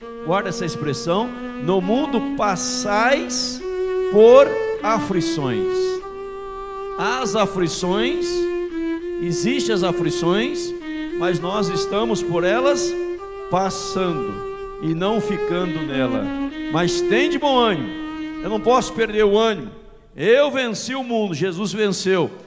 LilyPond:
\new Staff \with { instrumentName = "viola" } { \time 4/4 \tempo 4 = 100 ais2 b4 cis'4 | b2 fis'4 a'4 | d'8 e'8 fis'4 g'2~ | g'4 f'4. e'8 f'4~ |
f'2 dis'8 f'8 g'4 | f'2 g'2~ | g'4 gis'4 dis'8 c'8 cis'8 dis'8 | f'4 dis'2. | }